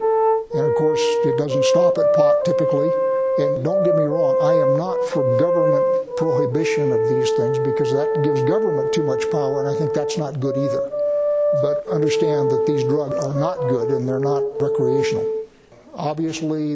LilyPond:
\new Staff \with { instrumentName = "horn" } { \time 4/4 \tempo 4 = 124 a'4 ais'2 c''4 | d''4 c''2~ c''8 d''8~ | d''8 c''4. b'8 c''4.~ | c''8 b'4 a'2~ a'8~ |
a'1~ | a'4. cis''4 d''4.~ | d''8 a'2~ a'8 d''8 cis''8 | b'8 a'8 gis'4 a'2 | }